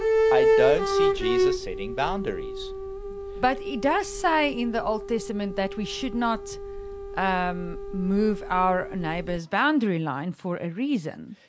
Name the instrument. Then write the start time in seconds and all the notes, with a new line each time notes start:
viola
0.00 A4
0.77 G4
1.19 F#4
1.55 G4